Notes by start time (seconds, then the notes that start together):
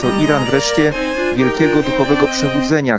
0.00 G3 G4 D#5 A#5
0.23 G#3 G#4
0.45 A#3 A#4 D5
0.90 C4 D#4 C5 G#5
1.14 D4 F4
1.36 D#4 G4 A#4 G5
1.59 D4 F4
1.81 C4 D#4 C5
2.04 D4 D5
2.26 C4 D#5